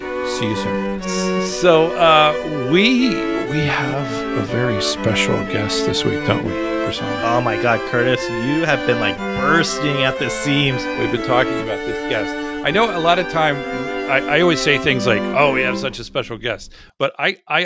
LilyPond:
<<
  \new Staff \with { instrumentName = "violin" } { \time 4/4 \tempo 4 = 121 b'2 cis''4 d''4~ | d''2 e''4 fis''4 | e''4 d''4 e''2 | fis''4 e''4 g''2~ |
g''8 a''4 g''4 f''4 e''8~ | e''8 fis''4 g''4 e''4 fis''8~ | fis''4. g''4. f''4~ | f''4 e''4 d''4 c''4 | }
  \new Staff \with { instrumentName = "violin" } { \time 4/4 fis'4 b'4 ais'4 b'4~ | b'2 a'2~ | a'8 g'8 fis'4 b'4 a'4~ | a'8 b'8 c''4 d''4 c''4~ |
c''4. d''4 b'4 c''8~ | c''4. b'4 a'4.~ | a'4. g'2~ g'8~ | g'2~ g'8 f'8 e'4 | }
  \new Staff \with { instrumentName = "viola" } { \time 4/4 d'2 fis'2~ | fis'4 g'4 e'4 d'4 | cis'4 d'2 cis'4 | d'4 e'4 d'8 e'8 f'8 g'8 |
e'8 f'8 e'8 d'4 g'4.~ | g'8 a'4 d'4 e'4 d'8~ | d'2.~ d'8 c'8 | d'4 c'4 b4 c'8 e'8 | }
  \new Staff \with { instrumentName = "cello" } { \time 4/4 b4 g4 fis4 b4~ | b2 cis'4 d'4 | a4 b8 a8 g4 a4 | d4 a4 b8 c'8 d'8 e'8 |
c'8 f'4 b4 g4 c'8~ | c'8 a4 b4 cis'4 d'8~ | d'4. b2~ b8~ | b4 c'4 g4 a8 g8 | }
>>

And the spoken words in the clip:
See you soon. So uh, we we have a very special guest this week, don't we, Prasanna? oh my God, Curtis, you have been like bursting at the seams. We've been talking about this guest. I know a lot of time I always say things like, "Oh, we have such a special guest," but I, I